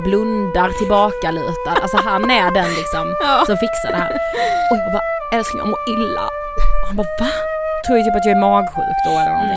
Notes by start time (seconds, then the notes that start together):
0.00 B4
1.72 C5
2.61 D5
3.48 E5
4.36 F5
4.76 E5
5.19 D5
6.96 D#5
7.83 F5
8.73 G5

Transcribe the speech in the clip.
blundar tillbaka lutad. alltså han är den liksom Ja. som fixar det här. Och jag bara älskling jag mår illa. Och han bara va? Tror ju typ att jag är magsjuk då eller någonting.